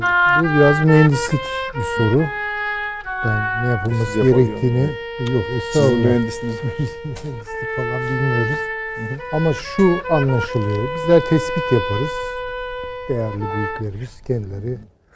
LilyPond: \new Staff \with { instrumentName = "oboe" } { \time 4/4 \tempo 4 = 139 f'4 g'4 a'8 ais'8 c''4 | ais'4 gis'2 fis'4~ | fis'4 b'4 ais'2~ | ais'1~ |
ais'4~ ais'16 a'2~ a'8.~ | a'4~ a'16 b'4 cis''4 b'8 ais'16~ | ais'16 b'2.~ b'8.~ | b'2. a'4 | }